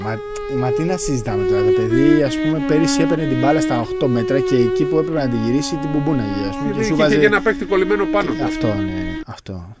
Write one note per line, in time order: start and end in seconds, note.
0.00 1.26 G#4
1.28 1.89 F#4
1.89 2.21 E4
2.25 2.55 D#4
2.55 3.17 C#4
3.17 3.82 D#4
3.84 5.11 F#4
5.13 7.68 C#4
7.68 9.23 D#4